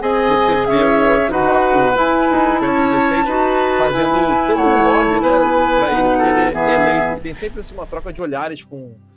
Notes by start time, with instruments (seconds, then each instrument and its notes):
0.00 bassoon C4, clarinet G#4, oboe D#5, flute G#5
0.66 bassoon C#4, oboe C#5, flute E5
1.29 bassoon D#4, clarinet F#4, oboe B4, flute F#5
1.94 clarinet E4, bassoon E4, flute G#5
2.30 bassoon D#4
2.59 bassoon C#4, oboe C#5, flute A5
3.25 bassoon D#4, clarinet F#4, oboe B4
3.92 bassoon E4, clarinet E4, flute G#5
4.55 bassoon A3, oboe C#5, flute F#5
4.87 flute G#5
5.06 flute A5
5.21 bassoon B3, oboe B4, flute G#5
5.86 bassoon B2, clarinet D#4, flute F#5
6.18 oboe A4
6.51 bassoon E3, clarinet B3, oboe G#4, flute E5